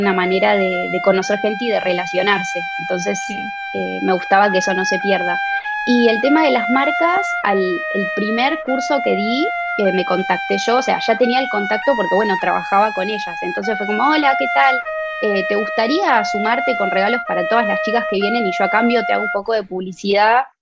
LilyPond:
\new Staff \with { instrumentName = "trumpet" } { \time 4/4 \tempo 4 = 99 f''2 g''2~ | g''2.~ g''16 gis''8.~ | gis''16 g''4 gis''4 f''4.~ f''16~ | f''16 dis''2 f''4.~ f''16~ |
f''16 g''2~ g''16 fis''4 ais''8~ | ais''8 gis''2 fis''4 f''8~ | f''8 dis''2 f''4.~ | f''8 dis''4. f''2 | }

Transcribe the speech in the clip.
una manera de, conocer gente y de relacionarse. Entonces, eh, me gustaba que eso no se pierda. Y el tema de las marcas, al, el primer curso que di, que me contacté yo, o sea, ya tenía el contacto porque, bueno, trabajaba con ellas. Entonces fue como, hola, ¿qué tal? Eh, ¿Te gustaría sumarte con regalos para todas las chicas que vienen y yo a cambio te hago un poco de publicidad